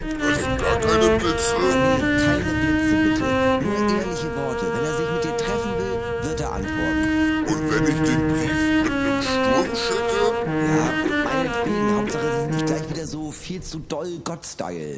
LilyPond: \new Staff \with { instrumentName = "cello" } { \time 4/4 \tempo 4 = 149 dis'8 d'8 c'8 ais8 a4 ais4 | c'4 d'4 dis'2 | c'4 gis4 ais2~ | ais1~ |
ais8 dis'2 dis4.~ | dis4 dis'4 cis'4 c'4 | ais2 dis4 dis'8 d'8 | c'8 ais8 gis4 ais4 dis4 | }